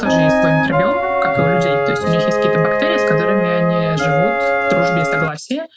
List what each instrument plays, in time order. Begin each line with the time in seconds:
0.00 tuba C4, trombone D#4, horn D#5, trumpet G#5
0.66 tuba C#4, trombone F4, horn C#5, trumpet F5
1.02 trombone F#4
1.35 tuba C#3, trombone G#4
2.00 tuba G#3, horn C5, trumpet D#5
3.97 tuba C#4, horn C#5, trumpet F5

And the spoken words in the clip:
тоже есть свой микробиом, как и у людей. То есть у них есть какие-то бактерии, с которыми они живут в дружбе и согласии.